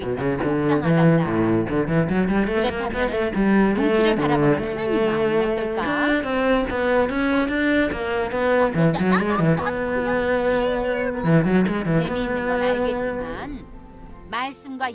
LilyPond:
\new Staff \with { instrumentName = "cello" } { \time 4/4 \tempo 4 = 144 b,8 cis8 d4 e4 a,4 | d8 e8 fis8 g8 a8 ais8 b8 a8 | g4 a4 d4 a4~ | a2 d'4 c'4 |
b4 cis'4 d'4 ais4 | b4 e8 fis8 gis8 e8 b4~ | b2. e8 fis8 | gis8 e8 b2. | }